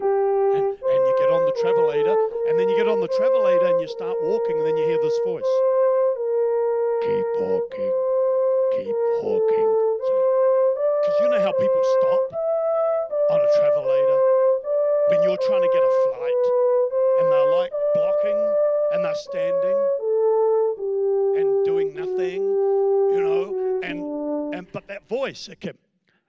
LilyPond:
\new Staff \with { instrumentName = "horn" } { \time 4/4 \tempo 4 = 78 g'4 c''4 ais'8 a'8 ais'4 | c''4 ais'2 c''4 | ais'2 c''4. ais'8 | a'4 c''4 d''4 c''4 |
e''4 d''4 c''4 d''4 | c''4 b'4 c''4 d''4~ | d''4 cis''4 a'4 g'4~ | g'8 fis'8 g'4. fis'8 d'4 | }